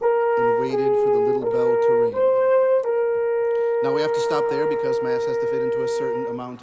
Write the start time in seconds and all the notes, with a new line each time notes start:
0.01 A#4
0.70 G#4
1.43 A#4
2.13 C5
2.84 A#4